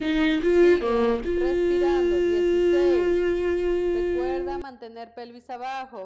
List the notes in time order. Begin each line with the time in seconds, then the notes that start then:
0.01 D#4
0.42 F4
0.81 A#3
1.24 F4